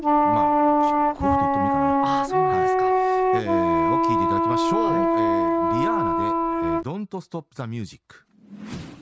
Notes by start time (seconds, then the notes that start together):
0.00 D4
1.16 C#4
2.27 F#4
3.42 E4